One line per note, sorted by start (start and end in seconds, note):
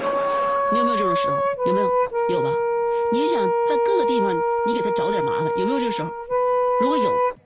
0.00 1.56 C#5
1.56 2.09 B4
2.11 6.27 A#4
6.27 7.33 B4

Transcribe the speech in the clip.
你有没有这种时候？有没有？有吧？你就想在各个地方你给他找点麻烦，有没有这个时候？如果有，